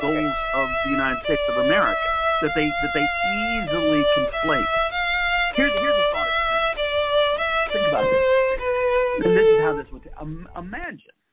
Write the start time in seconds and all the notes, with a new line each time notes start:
0.00 E5
1.24 D5
1.85 E5
2.45 F5
3.67 D5
4.32 E5
4.91 F5
5.54 D5
6.13 E5
6.76 D5
7.37 E5
7.69 D5
7.96 C5
8.59 B4
9.20 A4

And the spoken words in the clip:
goals of the United States of America. That they that they easily conflate. Here's here's a thought experiment though. Think about this, and this is how this would. Um, imagine,